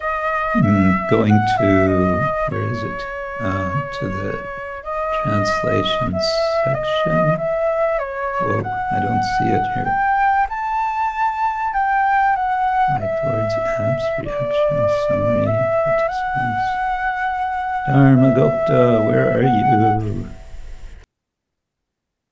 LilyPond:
\new Staff \with { instrumentName = "flute" } { \time 4/4 \tempo 4 = 96 dis''4 e''4 fis''8 e''8 dis''4 | cis''2.~ cis''8. dis''16~ | dis''4.~ dis''16 e''4 dis''4 e''16~ | e''8. cis''4 fis''2 g''16~ |
g''8. a''2 g''4 fis''16~ | fis''8. e''2 d''4~ d''16~ | d''8. e''4 fis''2~ fis''16~ | fis''4 e''2 fis''4 | }